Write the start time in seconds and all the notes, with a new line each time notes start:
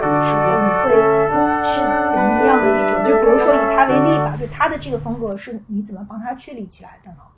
0.00 D3 F#4 A4 D5
0.44 F#3
0.87 A3 C#4 E5
1.29 D4 F#5
1.73 C#4
2.14 B3 B4
2.38 A3
2.59 G3 E5
3.03 A3 A4
3.24 C#4 D5
3.36 B3
3.45 C#4 E5
3.88 D3 F#4 D5